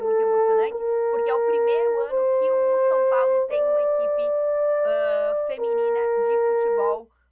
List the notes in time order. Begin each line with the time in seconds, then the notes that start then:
0.00 A4
0.70 A#4
2.09 C5
3.49 D5
5.58 A#4